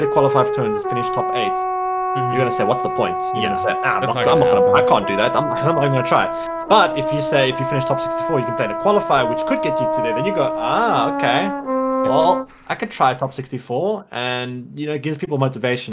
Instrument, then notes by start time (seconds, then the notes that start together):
trombone
0.00 G#4
0.83 F#4
4.16 B3
5.01 E4
6.66 D#4
7.49 E4
9.19 D#4
10.84 C#4
11.63 C4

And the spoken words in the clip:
to qualify for tournaments is finish top 8 Mhm. you're gonna say, "What's the point?" You're Yeah, gonna say, ah, "I'm that's not, not I'm gonna not gonna, I can't do that. I'm, I'm not gonna try." But if you say if you finish top 64, you can play in a qualifier, which could get you to there. Then you go, "Ah, okay. Yeah. Well, I could try top 64," and you know, it gives people motivation.